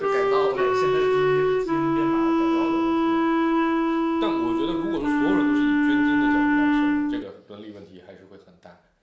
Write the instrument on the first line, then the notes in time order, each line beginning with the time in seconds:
clarinet
0.00 G4
0.55 F#4
1.65 E4
5.01 D4